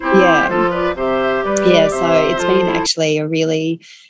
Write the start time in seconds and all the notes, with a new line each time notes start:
0.00 C4 E4 G4 C5
0.47 F3 F4 A4
0.70 B4 D5
0.95 C3 G4 C5 E5
1.44 G3 B4 D5
1.91 C3 C5 E5
2.36 F3 F4 A4
2.65 E4